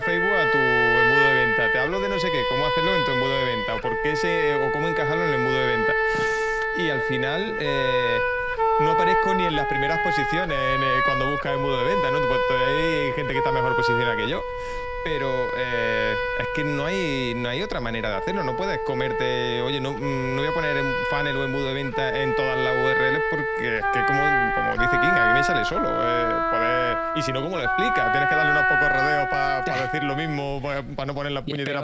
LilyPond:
\new Staff \with { instrumentName = "oboe" } { \time 4/4 \tempo 4 = 63 a'2 b'2 | a'1 | b'4 a'4 gis'4 cis''4 | b'2 ais'4 b'4~ |
b'2. a'4~ | a'4 b'2 a'4~ | a'4 g'4 f'4 e'4~ | e'4 fis'2. | }